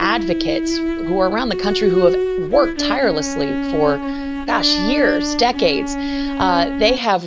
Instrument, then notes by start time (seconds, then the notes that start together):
viola
0.00 E4
1.49 F#4
2.51 E4
2.75 D4
2.99 C#4
4.46 D4
5.54 C#4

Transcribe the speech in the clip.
advocates who are around the country who have worked tirelessly for gosh, years, decades, uh, they have